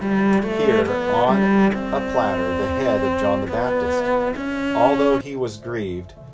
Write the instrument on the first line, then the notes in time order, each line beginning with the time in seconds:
cello
0.00 G3
0.42 A3
0.86 B3
1.28 G3
1.73 C4
3.47 B3
4.36 C#4